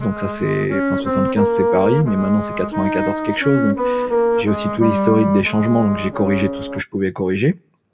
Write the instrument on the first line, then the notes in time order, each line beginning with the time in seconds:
bassoon
0.00 G#3
0.68 C#4
1.04 C4
1.35 A#3
2.04 G#3
2.71 D#4
3.40 C#4
3.76 B3
4.08 A#3
4.45 G#3
4.78 G3
5.43 G#3
6.11 C#3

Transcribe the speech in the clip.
Donc ça, c'est, enfin 75 c'est Paris, mais maintenant c'est 94 quelque chose. Donc j'ai aussi tout l'historique des changements. Donc j'ai corrigé tout ce que je pouvais corriger.